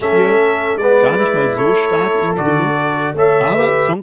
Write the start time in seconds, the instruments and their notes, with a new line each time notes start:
0.00 tuba A3, trombone C#4, horn A4, trumpet E5
0.76 tuba G#3, trombone B3, horn B4, trumpet D5
1.17 trombone E4
1.56 tuba A3, horn A4, trumpet C#5
2.36 tuba D3, trombone F#4, trumpet D5
3.13 tuba A3, trombone A4, horn C#5, trumpet E5
3.53 trombone G4, horn B4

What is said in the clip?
hier gar nicht mal so stark irgendwie genutzt. Aber Song